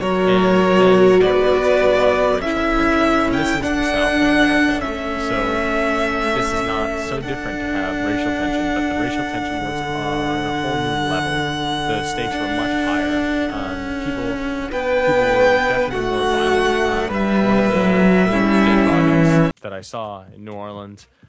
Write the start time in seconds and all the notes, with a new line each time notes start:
0.00 F#3 F#4 A#4 C#5
1.20 B3 B4 D5
2.39 C#4 E4 A4 E5
3.33 G5
3.61 D4 F#5
4.79 C#4 E5
4.85 A3
7.17 D4 F#5
7.23 D4
9.60 D3
12.30 D4
13.50 C#4
14.71 B3 B4 G5
15.90 A3 F#4 F#5
17.07 G3 B4 E5
17.74 F#3
18.28 G3 C#4 E4
18.90 E3